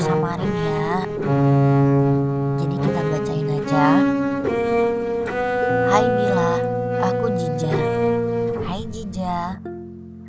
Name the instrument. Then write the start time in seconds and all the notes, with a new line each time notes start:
double bass
0.00 D#3
0.43 G#3
1.25 C#3
2.84 G#3
3.64 C#4
4.47 A#3
5.29 B3
7.74 A#3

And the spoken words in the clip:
samarin ya. Jadi kita bacain aja. Hai Bila, aku Jija. Hai Jija.